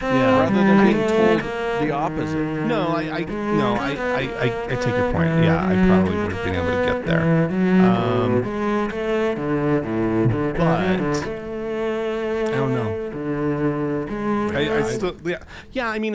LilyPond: \new Staff \with { instrumentName = "cello" } { \time 4/4 \tempo 4 = 128 c'4 g4 a4 ais4 | dis2. gis4 | cis'8 b8 ais4 b4 e4 | fis4 gis8 ais8 b4 e4 |
fis4 b,4 gis4 a4 | d4 a,4 d8 e8 fis8 d8 | a1 | d2 gis4 a4 | }